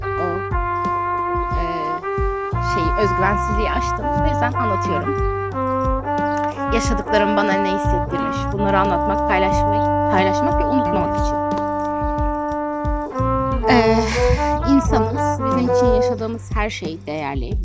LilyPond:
\new Staff \with { instrumentName = "trombone" } { \time 4/4 \tempo 4 = 119 g'4 f'2. | g'4 f'2. | d'4 f'4 g'4 c'4 | d'4 cis'4 d'2 |
cis'4 d'2.~ | d'1~ | d'2 c'4 a4 | b8 d'8 e'8 a8 d'8 c'8 b4 | }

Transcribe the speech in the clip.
o şeyi, özgüvensizliği açtım. O yüzden anlatıyorum. Yaşadıklarım bana ne hissettirmiş. Bunları anlatmak, paylaşmak, paylaşmak ve unutmamak için. Ee, insanız. Bizim için yaşadığımız her şey değerli.